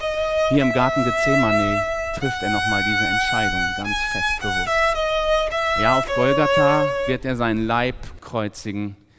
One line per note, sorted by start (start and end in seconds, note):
0.00 0.55 D#5
0.60 2.20 E5
2.20 3.84 F#5
3.84 4.39 G#5
4.41 4.66 F#5
4.66 4.94 E5
4.94 5.49 D#5
5.50 6.06 E5
6.07 7.17 C#5